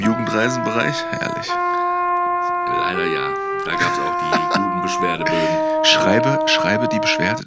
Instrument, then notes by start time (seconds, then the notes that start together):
trombone
0.02 E4
1.47 F4
2.93 G4
3.71 F4
5.18 D#4